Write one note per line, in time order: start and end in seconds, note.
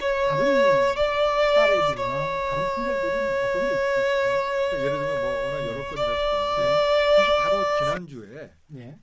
0.00 0.96 C#5
0.96 1.96 D5
1.96 5.95 C#5
5.95 7.95 D5